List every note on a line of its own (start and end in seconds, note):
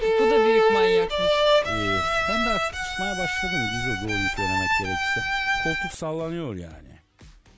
0.00 1.07 A4
1.10 1.63 D5
1.65 2.72 E5
2.72 4.06 F#5
4.08 4.35 G5
4.36 4.84 A5
4.84 5.91 G5